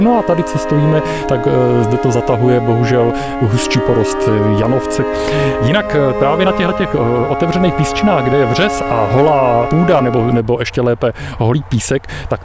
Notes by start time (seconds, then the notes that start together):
0.00 C4 D#4 G#4 D#5
1.18 C#4 F5
2.35 C#4
3.47 D#4 G4 D#5
4.62 C4 G#4
5.79 G#3 G#4 C5
6.92 C#4 C#5 F5